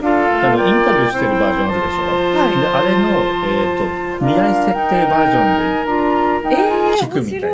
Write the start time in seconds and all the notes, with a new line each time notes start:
0.00 D4 F4 A4 F5
0.32 A3
0.56 A#3 D5 G5
1.11 C4 E4 C5
1.68 F3 F4 A5
4.19 D4 A#4 F5
4.74 D#4 G5
5.57 G#5
5.85 D4 F4 A#5
6.42 D#4 G5
6.69 F4 G#5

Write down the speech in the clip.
あのインタビューしてるバージョンあるでしょ、はい。であれの、えー、と未来設定バージョンでええ聞くみたいな。